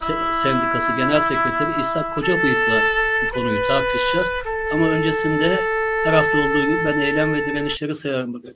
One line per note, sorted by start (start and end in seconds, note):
0.01 2.21 E4
2.21 3.32 A4
3.32 4.43 B4
4.44 7.77 A4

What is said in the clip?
sendikası genel sekreteri İsa Kocabıyık'la bu konuyu tartışacağız. Ama öncesinde her hafta olduğu gibi ben eylem ve direnişleri sayarak,